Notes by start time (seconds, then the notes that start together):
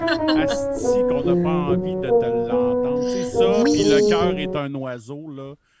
0.00 E4
0.18 D#4
0.38 C#4
0.84 B3
1.24 F3
1.68 F#3
2.07 A#3
2.49 B3
3.34 A#3
3.77 G#3
4.20 F#3